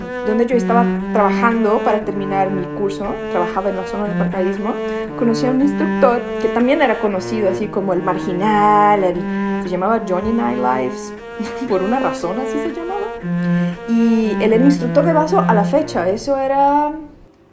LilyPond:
\new Staff \with { instrumentName = "cello" } { \time 4/4 \tempo 4 = 118 b4 fis4 g4 a4 | d2 a4 ais4 | f8 g8 a4 d4 g4 | a4 ais4 ais,4 dis4~ |
dis2 g4 gis4~ | gis2 ais4 c'4 | a4 ais4 f4 ais4 | g8 f8 e4 f4 ais,4 | }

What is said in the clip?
donde yo estaba trabajando para terminar mi curso, trabajaba en la zona de paracaidismo, conocí a un instructor que también era conocido así como el marginal, se llamaba Johnny Nightlife por una razón así se llamaba. Y él era instructor de vaso a la fecha, eso era,